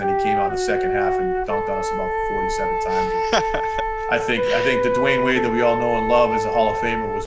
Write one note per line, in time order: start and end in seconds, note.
0.00 0.48 G4
0.48 1.45 F#4
1.48 4.35 A4
4.35 5.32 B4
5.34 7.25 A4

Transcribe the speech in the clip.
then he came out in the second half and dunked on us about 47 times. I think I think the Dwyane Wade that we all know and love as a Hall of Famer was